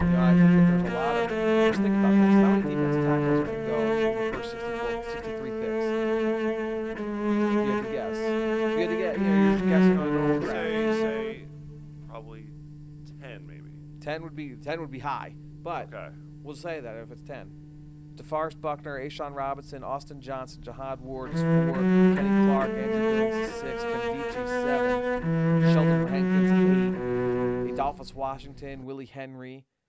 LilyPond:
\new Staff \with { instrumentName = "cello" } { \time 4/4 \tempo 4 = 69 f4 ais8 a8 g4 d4 | a4 ais4 a2 | gis4 a4. g8 fis8 d8 | a4 d2.~ |
d1~ | d1~ | d8 e8 fis8 g8 a4 ais4 | b4 e4 fis4 b,4 | }